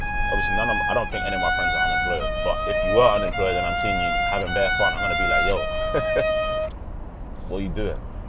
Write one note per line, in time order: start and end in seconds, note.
0.00 1.11 G#5
1.11 2.19 F#5
2.19 3.30 D#5
3.32 4.43 F5
4.46 4.96 F#5
4.96 5.52 F5
5.55 6.66 D#5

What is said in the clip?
obviously none of I don't think any of my friends are unemployed. But if you were unemployed and I'm seeing you having bare fun, I'm gonna be like, yo, what are you doing?